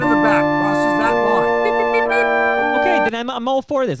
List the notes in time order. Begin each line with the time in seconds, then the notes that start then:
0.00 D4 F4 D5 A5
1.05 A#3
2.06 E4 G5
2.60 D4